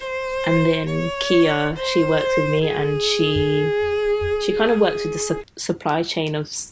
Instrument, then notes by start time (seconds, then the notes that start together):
violin
0.00 C5
0.86 C#5
1.76 C5
2.61 G#4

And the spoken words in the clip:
and then Kia, she works with me, and she she kind of works with the su- supply chain of